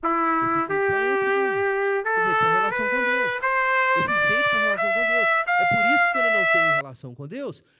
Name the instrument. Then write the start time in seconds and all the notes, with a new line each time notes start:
trumpet
0.03 E4
0.68 G4
2.04 A4
2.71 B4
3.42 C5
4.07 D5
4.77 E5
5.46 F5
6.14 E5